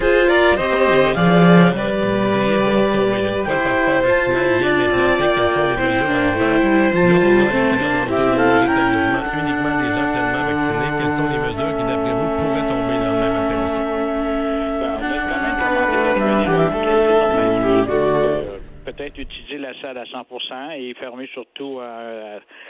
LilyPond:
<<
  \new Staff \with { instrumentName = "clarinet" } { \time 4/4 \tempo 4 = 104 c''8 d''8 dis''4 f''4 d''4~ | d''2 g''4 a''4~ | a''4 g''2. | a''2 e''8 f''8 g''4 |
fis''1 | e''1~ | e''2 fis''2 | e''8 fis''16 e''2~ e''16 d''4 | }
  \new Staff \with { instrumentName = "violin" } { \time 4/4 gis'8 ais'8 c''4 d''4 b'4~ | b'2 c''2 | d''2 c''2~ | c''2 g'8 a'8 ais'8 a'8~ |
a'1~ | a'1~ | a'2. b'4~ | b'8 g'8 a'4. g'8 fis'4 | }
  \new Staff \with { instrumentName = "viola" } { \time 4/4 f'4 g'4 gis'4 g'4~ | g'2. f'4~ | f'2 e'8 d'8 e'4 | f'4 c'8 d'8 e'2 |
d'1 | cis'1~ | cis'2 d'2~ | d'2 cis'4 a4 | }
  \new Staff \with { instrumentName = "cello" } { \time 4/4 f'4 c'4 f4 g4~ | g2 e'4 f'8 e'8 | d'8 c'8 ais4 c'8 ais8 a8 g8 | f8 g8 a8 ais8 c'4 cis'4 |
d'2 d2 | a1~ | a2 d'8 cis'8 b8 a8 | g8 e8 a4 a,4 d4 | }
>>